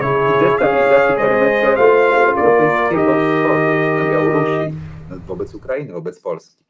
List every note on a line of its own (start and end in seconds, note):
0.00 0.59 C#3
0.00 0.60 E4
0.00 0.60 G#4
0.00 0.57 C#5
0.57 1.17 C#4
0.57 1.78 G#4
0.57 1.17 C#5
0.57 1.16 F5
1.16 1.75 G#3
1.16 2.35 C5
1.16 1.75 D#5
1.75 2.36 A3
1.75 2.92 F4
1.75 2.34 F5
2.36 2.93 A#3
2.36 4.71 A#4
2.36 2.95 D5
2.92 4.70 D#3
2.92 4.69 G4
2.92 4.72 D#5